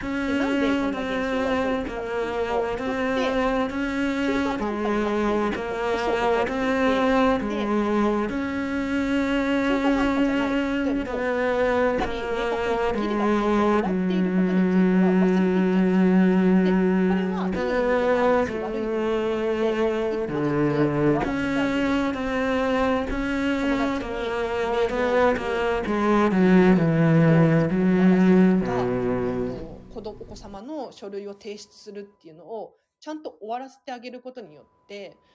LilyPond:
\new Staff \with { instrumentName = "cello" } { \time 4/4 \tempo 4 = 65 cis'4 c'4 ais4 c'4 | cis'4 gis4 ais4 c'4 | gis4 cis'2. | b4 ais4 gis4 fis4~ |
fis2. b4 | a2 d4 cis'4 | c'4 cis'4 ais4 b8 ais8 | gis8 fis8 e4 fis4 b,4 | }